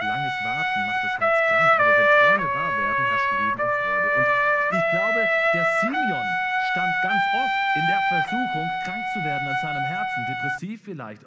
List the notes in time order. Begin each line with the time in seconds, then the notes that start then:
0.00 F#5
1.20 E5
1.78 D5
2.38 C#5
3.58 D5
4.71 E5
5.93 F#5
7.09 G5
8.27 F#5